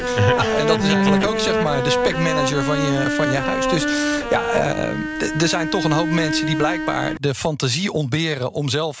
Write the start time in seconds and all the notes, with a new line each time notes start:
0.00 B3
0.41 A3
0.79 G3
1.26 A3
1.67 B3
2.12 C4
2.52 C#4
2.95 D4
3.37 C4
3.79 D4
4.21 A#3
4.63 D#4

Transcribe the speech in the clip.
nou, en dat is eigenlijk ook, zeg maar, de specmanager van je, van je huis. Dus ja, uh, er zijn toch een hoop mensen die blijkbaar de fantasie ontberen om zelf